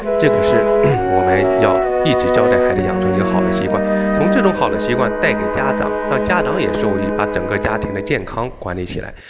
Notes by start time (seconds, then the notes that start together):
0.00 G#3 G#4 B4 E5
0.89 A#3 C#4 F#4 F#5
1.40 E5
1.82 B3 D#5
2.73 F#3 A#3 C#5
3.19 E4
3.63 G3 D#4 D#5
4.54 G#3 B4